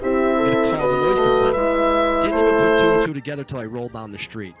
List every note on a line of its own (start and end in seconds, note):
0.00 0.78 C4
0.00 0.78 E4
0.00 0.37 G4
0.00 0.78 E5
0.37 0.75 A4
0.78 1.15 B3
0.78 1.56 F#4
0.78 2.32 B4
0.78 1.52 D#5
1.15 1.54 A3
1.52 2.31 G#3
1.52 3.06 E4
1.52 2.29 E5
2.31 3.06 A3
2.31 3.06 A4
2.31 3.06 C5